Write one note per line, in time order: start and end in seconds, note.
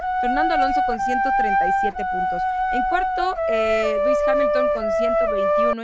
0.00 0.95 F#5
0.97 1.92 G5
1.93 3.35 F#5
3.35 3.83 E5
3.83 4.78 D5
4.79 5.26 E5
5.26 5.73 D5